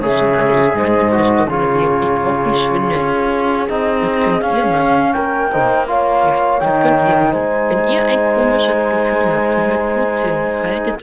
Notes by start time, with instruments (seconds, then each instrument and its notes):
0.00 cello C#3, trombone G#4, horn C#5, flute E5
0.74 cello G#2, horn C5, flute D#5
1.11 trombone F#4
1.46 cello C#3, trombone F4, horn G#4, flute C#5
2.95 cello C#4
3.68 cello C4, trombone D#4, flute D#5
4.40 trombone C#4, cello C#4, flute F5
5.12 cello A#3, horn A#4, flute G5
5.51 trombone D#4, horn C5
5.87 trombone F4, horn C#5, flute F5
6.59 cello D#3, trombone D#4, flute G5
7.31 cello G#3, horn C5, flute G#5